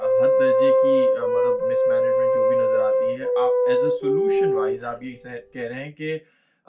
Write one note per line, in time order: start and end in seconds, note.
0.00 1.20 C5
1.20 1.59 B4
1.59 3.19 C5
3.21 4.00 B4
4.00 4.80 G4